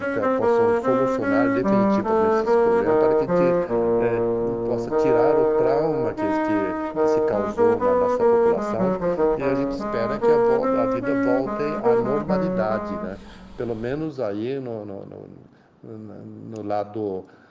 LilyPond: \new Staff \with { instrumentName = "bassoon" } { \time 4/4 \tempo 4 = 147 cis'8 c'8 ais4 c'4 cis'4 | g4 a4 ais4 dis4 | f4 ais,2. | dis2. dis'4~ |
dis'4 dis4 gis8 ais8 b4 | ais4 gis8 fis8 f8 dis8 cis4 | gis4 ais4 c'4 cis'4 | gis4 ais8 gis8 fis4 gis4 | }